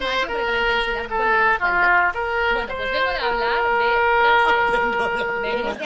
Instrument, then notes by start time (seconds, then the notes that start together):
oboe
0.00 C5
0.28 A#4
1.10 A4
1.59 F4
2.14 A#4
2.68 C5
3.21 A#4